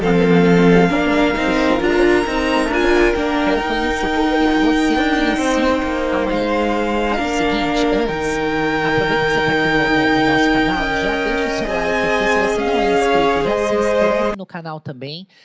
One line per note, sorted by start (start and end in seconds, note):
0.00 0.90 F3
0.00 0.89 C4
0.00 0.89 A4
0.00 1.81 F5
0.89 1.35 A#3
0.89 1.34 D4
0.89 5.37 A#4
1.34 1.80 C4
1.34 1.79 D#4
1.80 2.25 D4
1.80 2.25 F4
1.80 2.73 A#5
2.25 2.67 C4
2.25 2.70 D#4
2.67 3.12 D4
2.67 3.16 F4
2.67 3.13 G#5
3.13 3.60 A#3
3.13 3.60 D4
3.13 6.27 G5
3.60 4.94 D#4
3.60 7.17 D#4
4.96 5.37 D4
5.37 5.82 C4
5.37 7.16 C5
5.82 6.27 A#3
6.29 7.18 G#3
6.29 8.07 F5
7.16 8.07 A#3
7.16 8.06 D4
7.16 10.74 A#4
8.07 9.87 D#3
8.07 10.76 D#4
8.07 11.65 G5
9.87 10.74 D#4
10.74 11.64 C#4
10.74 11.65 A#4
10.74 13.00 D#5
11.65 12.55 C4
11.65 14.34 G#4
11.65 12.57 G#5
12.55 13.44 C#4
12.55 13.46 F5
13.01 13.43 C#5
13.43 14.34 G#3
13.43 14.32 C5
13.43 14.34 D#5